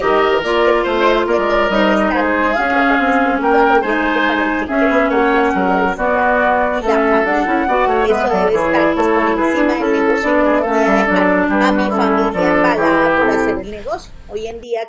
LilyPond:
<<
  \new Staff \with { instrumentName = "flute" } { \time 4/4 \tempo 4 = 141 dis''4 d''4 c''4 d''4 | dis''4 c''4 f''2 | g''4 gis''2 e''4 | fis''2 d''2 |
e''4 fis''2 e''8 d''8 | cis''8 d''8 cis''4 b'4 a'4 | d''4 e''4 d''4 b'4 | a'4 d''4 cis''8 b'8 a'4 | }
  \new Staff \with { instrumentName = "oboe" } { \time 4/4 ais'2 c''4 ais'4~ | ais'4 gis'2. | ais'4 c''2 gis'4 | cis''4 ais'4 fis'2 |
a'2 d''8 cis''8 b'8 a'8 | gis'4 a'4 gis'4 a'4~ | a'8 gis'8 a'2 g'8 fis'8 | e'4 a'4 g'2 | }
  \new Staff \with { instrumentName = "clarinet" } { \time 4/4 g'4 f'2. | dis'2 cis'2~ | cis'4 dis'2 cis'4~ | cis'2 b2 |
cis'4 d'8 e'8 fis'4 b4 | e'1 | d'4 cis'4 d'2 | cis'4 d'4 e'2 | }
  \new Staff \with { instrumentName = "bassoon" } { \time 4/4 dis4 ais4 a4 ais16 gis8. | g4 gis4 cis'4 c'4 | ais4 gis2 cis'8 b8 | ais4 fis4 b2 |
a4 d'8 cis'8 b8 a8 gis8 fis8 | e4 a4 e'8 d'8 cis'4 | b4 a8 g8 fis4 g4~ | g4 f4 e4 c4 | }
>>